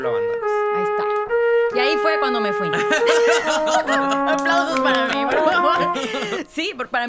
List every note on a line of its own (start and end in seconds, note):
0.00 0.42 A#4
0.42 1.27 G#4
1.29 1.71 A#4
1.71 2.97 G#4
2.97 3.40 A#4
3.43 3.84 D#4
3.84 4.69 C#4
4.69 5.10 C4
5.10 5.32 C#4
5.33 5.55 D#4
5.56 5.98 F4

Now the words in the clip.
lo abandonas? Ahí está. Y ahí fue cuando me fui. Aplausos para mí, por favor. Sí, para